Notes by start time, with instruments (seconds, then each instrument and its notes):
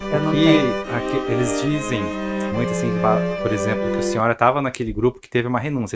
0.00 cello G3, viola G4, violin B4 D5
0.83 cello C4, viola D#4, violin G4 D#5
1.25 cello A#3, viola D4
1.68 cello G#3, viola D#4, violin C5
2.11 cello G3
2.53 cello F3, viola G#4, violin D5
3.36 cello G3, viola G4, violin B4
3.81 viola F4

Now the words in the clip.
Eu não tenho. Aqui, eles dizem muito assim, por exemplo, que o senhora estava naquele grupo que teve uma renúncia.